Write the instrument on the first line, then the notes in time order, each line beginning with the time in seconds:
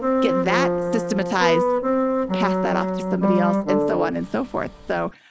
bassoon
0.00 C4
0.45 F3
1.38 B3
1.81 C4
2.28 F#3
3.19 G3
3.64 D3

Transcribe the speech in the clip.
get that systematized pass that off to somebody else, and so on and so forth. So